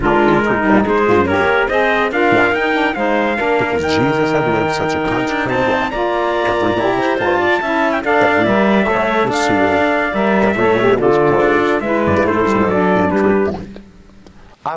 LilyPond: <<
  \new Staff \with { instrumentName = "trumpet" } { \time 4/4 \tempo 4 = 142 ais'2 c''4 ais'4 | dis''4 f''4 g''4 f''4~ | f''4 g''2.~ | g''4 a''4 ais''2~ |
ais''4 a''4.~ a''16 g''16 f''4 | e''2 f''2 | e''2 d''2 | e''8 d''8 c''4 d''4 b'4 | }
  \new Staff \with { instrumentName = "clarinet" } { \time 4/4 f'4 dis'4 gis'4 cis''4 | c''4 ais'2 c''4 | ais'1~ | ais'4 c''4 d''2~ |
d''8 c''4 d''8 e''4 d''4~ | d''4 cis''4 d''2~ | d''4 cis''4 a'2 | b'4 a'2 g'4 | }
  \new Staff \with { instrumentName = "saxophone" } { \time 4/4 d'4 dis'4. f'8 g'4 | gis'4 f'4 dis'8 d'8 dis'4 | d'4 dis'2.~ | dis'2 f'2 |
g'4 f'4 e'4 a'4 | ais'4 a'2. | ais'4 a'8 g'8 f'2 | e'2 d'2 | }
  \new Staff \with { instrumentName = "cello" } { \time 4/4 gis4. g8 gis4 ais4 | c'4 d'4 dis'4 gis4 | ais4 dis2. | dis'8 d'8 c'4 ais2 |
e'4 f'4 cis'4 d'4 | g4 a4 d'2 | g4 a4 d4 d'4 | gis4 a8 g8 fis4 g4 | }
>>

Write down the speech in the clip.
no entry point in me. Why? Because Jesus had lived such a consecrated life. Every door was closed, every crack was sealed, every window was closed. There was no entry point. I